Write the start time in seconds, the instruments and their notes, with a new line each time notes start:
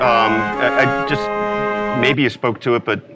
0.00 cello G#3, saxophone G#4, trumpet C5, clarinet F#5
0.53 cello C#4, trumpet C#5, clarinet F5
1.07 cello G#3, trumpet C5, clarinet D#5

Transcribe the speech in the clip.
um, I, I just maybe you spoke to it, but